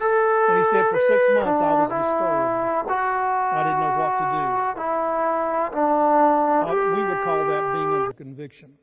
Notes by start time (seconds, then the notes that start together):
0.00 A4
0.94 B4
1.44 D4
1.89 E4
2.88 F#4
4.76 E4
5.71 D4
6.67 G4